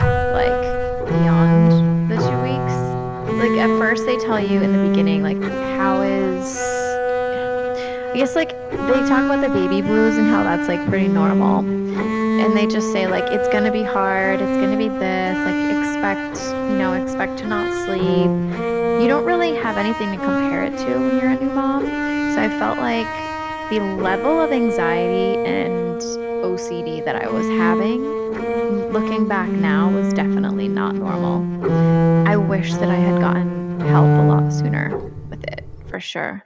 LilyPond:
\new Staff \with { instrumentName = "double bass" } { \time 4/4 \tempo 4 = 55 b4 e4 b,4 a4 | g4 c'4 b2 | cis'4 d'4 g4 a4 | b4 c'4 d'4 c'4 |
f'8 f8 ais4 dis'8 cis'8 c'4 | d'4 dis'4 ais2~ | ais4 a4 ais8 a8 g4~ | g8 f8 e4 f4 d4 | }